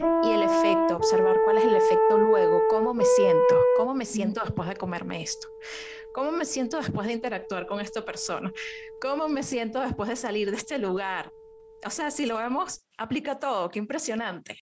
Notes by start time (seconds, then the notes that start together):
0.00 E4
0.99 A4
2.97 B4
3.91 A4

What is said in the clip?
y el efecto, observar cuál es el efecto luego, cómo me siento, cómo me siento después de comerme esto, cómo me siento después de interactuar con esta persona, cómo me siento después de salir de este lugar. O sea, si lo vemos, aplica todo, qué impresionante.